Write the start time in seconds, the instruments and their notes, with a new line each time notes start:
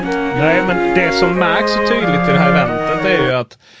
0.00 cello A#3, viola C#4, flute A#4, trumpet F#5
0.35 cello C4, viola D#4
0.66 cello C#4, viola F4, flute G#4, trumpet F5
0.99 viola F#4, flute A#4
1.33 cello G#3, viola G#4, flute C5, trumpet D#5
1.99 cello F3, flute D5, trumpet F5
2.65 cello D#3, viola A#4, flute D#5, trumpet F#5
2.97 flute C#5